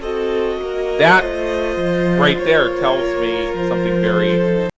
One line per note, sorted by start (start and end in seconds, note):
0.00 0.57 C4
0.00 1.20 F#4
0.00 0.59 A4
0.00 2.37 D#5
0.57 1.16 A#3
0.57 1.19 A#4
1.19 1.76 A3
1.19 4.43 F4
1.19 2.95 C5
1.76 2.35 F3
2.38 3.53 A#3
2.38 3.55 C#5
2.95 4.13 A#4
3.53 4.70 F3
3.53 4.70 C5
4.13 4.70 A4
4.44 4.70 D#4